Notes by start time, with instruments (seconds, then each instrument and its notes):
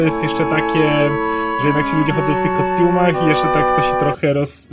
0.00 bassoon A3, clarinet E4, oboe C#5, flute G#5
1.07 flute B5
1.58 bassoon G#3, clarinet C#4
2.07 bassoon F#3, clarinet F#4, flute A5
3.11 bassoon B3, oboe D5, flute G5